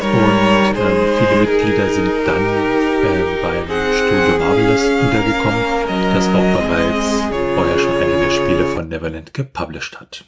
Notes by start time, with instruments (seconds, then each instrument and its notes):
0.00 cello G3, viola D#4, violin A#4 C#5
0.73 cello G#3, violin G#4 C5
1.45 cello D#4, violin A#4
2.23 violin G4
3.67 cello C4, violin G#4 F#5
4.39 cello C#4, viola C#4, violin F5
5.14 cello A#3, violin A#4
5.86 cello F#3, violin D#5
6.57 cello G#3, viola C4, violin G#4
7.30 cello C#3, viola F4, violin C#5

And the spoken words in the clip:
Und ähm, viele Mitglieder sind dann ähm, beim Studio Marvelous untergekommen, das auch bereits vorher schon einige Spiele von Neverland gepublished hat.